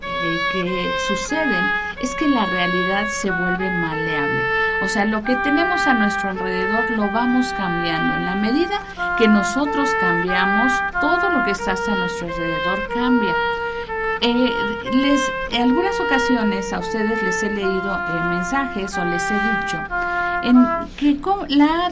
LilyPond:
\new Staff \with { instrumentName = "oboe" } { \time 4/4 \tempo 4 = 92 cis''4 c''4 gis'4 cis''4~ | cis''4 fis'8 gis'8 a'2 | g'4.~ g'16 a'4 g'4~ g'16~ | g'4.~ g'16 f'4 a'4 g'16~ |
g'8. f'4 ais'4 c''4 ais'16~ | ais'4~ ais'16 a'8 ais'4 c''4 ais'16~ | ais'4.~ ais'16 a'4~ a'16 f'4~ | f'4 g'4. f'4 e'8 | }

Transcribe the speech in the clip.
eh, que, suceden es que la realidad se vuelve maleable. O sea, lo que tenemos a nuestro alrededor lo vamos cambiando. En la medida que nosotros cambiamos, todo lo que está a nuestro alrededor cambia. Eh, les, en algunas ocasiones a ustedes les he leído eh, mensajes o les he dicho en que la